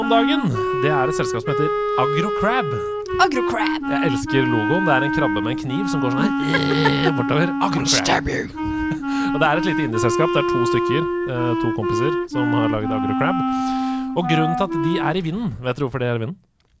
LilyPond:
\new Staff \with { instrumentName = "clarinet" } { \time 4/4 \tempo 4 = 127 cis'4 fis'2 gis'4~ | gis'2~ gis'8 fis'8 f'8 dis'8 | cis'4 dis'2. | cis'1~ |
cis'2 dis'4 cis'4 | dis'4 f'2. | e'4 f'4 d'4 c'4~ | c'2 b4 e'4 | }